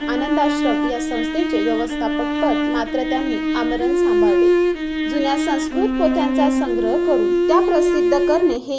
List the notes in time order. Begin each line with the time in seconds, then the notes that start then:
0.00 D4
0.92 D#4
1.89 D4
2.86 D#4
3.80 F4
4.74 D#4
5.70 C4
6.65 F4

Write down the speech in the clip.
आनंदाश्रम या संस्थेचे व्यवस्थापक पद मात्र त्यांनी आमरण सांभाळले. जुन्या संस्कृत पोथ्यांचा संग्रह करून त्या प्रसिद्ध करणे हे